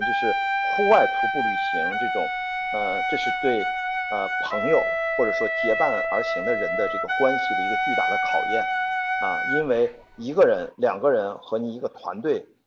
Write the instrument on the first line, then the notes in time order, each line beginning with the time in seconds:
trumpet
0.00 G5
1.91 F#5
4.50 E5
7.08 F#5